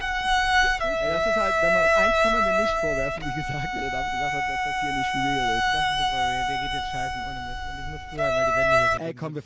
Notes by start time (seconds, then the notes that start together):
0.00 F#5
0.80 E5
3.21 F#5
8.17 E5